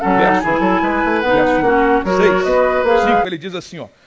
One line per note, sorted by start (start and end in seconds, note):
0.00 0.44 F#3
0.00 0.21 C#4
0.00 0.41 A4
0.00 0.39 F#5
0.23 0.42 D#4
0.39 0.60 E3
0.39 1.23 E4
0.39 0.60 G#4
0.39 1.20 G#5
0.60 0.80 F#3
0.60 0.80 A4
0.82 1.02 G#3
0.82 1.64 B4
1.04 1.22 A3
1.20 1.61 B3
1.20 1.64 D#4
1.20 2.02 F#5
1.61 2.01 A#3
1.61 2.04 C#4
1.61 2.05 F#4
2.04 2.44 F#3
2.04 2.85 F#4
2.04 2.45 A#4
2.04 2.43 C#5
2.43 2.83 B3
2.43 3.25 B4
2.43 2.84 D#5
2.83 3.01 A#3
2.83 3.25 G#4
2.83 3.25 F5
3.01 3.22 G#3